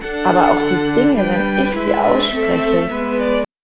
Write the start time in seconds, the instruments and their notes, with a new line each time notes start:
0.00 viola D4, cello D4, violin A4 F#5
0.59 cello D3
1.14 cello G3, violin B4 G5
1.72 cello G#3, viola E4, violin E5
2.03 viola D4
2.30 cello A3, viola C4, violin A4
2.89 cello G#3, viola B3, violin B4
3.19 violin D5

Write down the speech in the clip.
Aber auch die Dinge, wenn ich sie ausspreche,